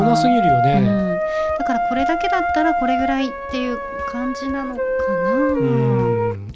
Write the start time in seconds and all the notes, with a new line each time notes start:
0.00 F5
0.83 D#5
1.58 F5
3.17 C#5
4.76 C5
5.54 A#4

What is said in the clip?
少なすぎるよね、うん、だからこれだけだったらこれぐらいっていう感じなのかな？うん。